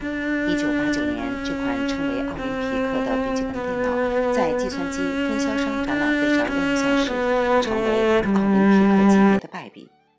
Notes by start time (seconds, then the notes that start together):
0.00 D4
1.18 C#4
2.37 C4
3.54 B3
4.71 C#4
5.87 D4
6.48 C#4
7.07 B3
7.65 A3
8.24 G3